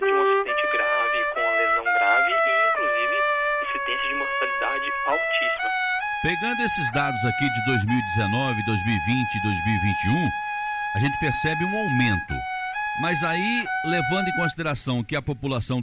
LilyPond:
\new Staff \with { instrumentName = "trumpet" } { \time 4/4 \tempo 4 = 132 g'4 d''2 e''4 | f''4 e''4 d''2 | cis''2.~ cis''16 e''8.~ | e''16 fis''4 gis''2 fis''8.~ |
fis''4~ fis''16 gis''2~ gis''8.~ | gis''1~ | gis''2. fis''4 | gis''2 fis''2 | }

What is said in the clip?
de um acidente grave, com lesão grave e inclusive incidência de mortalidade altíssima. Pegando esses dados aqui de 2019, 2020 e 2021, a gente percebe um aumento. Mas aí, levando em consideração que a população